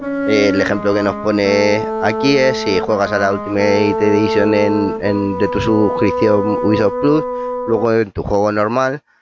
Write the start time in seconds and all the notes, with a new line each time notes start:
0.00 C#4
0.68 G#3
1.43 A3
2.86 G#3
3.56 A3
5.01 B3